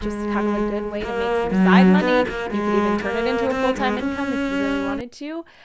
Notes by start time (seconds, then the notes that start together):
0.01 G#3
1.03 A#3
1.50 F#3
2.00 B3
2.28 A#3
2.50 G#3
3.01 A#3
3.50 C4
3.77 G#3
3.99 C#4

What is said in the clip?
Just kind of a good way to make some side money. You could even turn it into a full time income if you really wanted to.